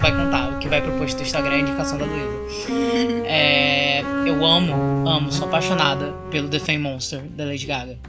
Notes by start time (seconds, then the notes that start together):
0.00 C#4
0.68 C4
1.32 C#4
2.00 G#3
2.67 A#3
3.32 C4
4.01 C#4
4.69 C#3
5.35 F#3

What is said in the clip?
vai contar. O que vai pro post do Instagram é a indicação da Luísa. é, eu amo, amo, sou apaixonada pelo The Fame Monster da Lady Gaga.